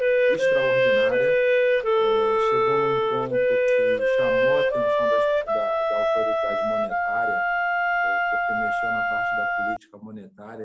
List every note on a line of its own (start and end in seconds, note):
0.00 0.36 B4
0.38 1.10 C5
1.10 1.82 B4
1.83 3.28 A4
3.29 3.99 B4
3.99 4.71 C5
4.71 5.43 D5
5.46 6.89 E5
6.89 9.77 F5